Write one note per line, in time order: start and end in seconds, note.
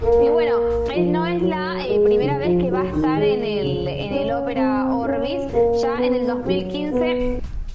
0.01 0.94 A#3
0.94 1.40 F3
1.40 1.87 F#3
1.88 2.22 G#3
2.22 2.44 C#3
2.44 2.67 F3
2.70 2.93 F#3
2.93 3.15 D#3
3.15 3.62 G#3
3.62 4.09 C#3
4.10 4.54 C#4
4.54 5.01 C4
5.05 5.52 C#4
5.53 5.97 A#3
5.97 6.43 B3
6.47 6.91 F#3
6.91 7.38 B3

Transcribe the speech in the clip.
Y es- no es la eh, primera vez que va a estar en el, en el Ópera Orbis, ya en el 2015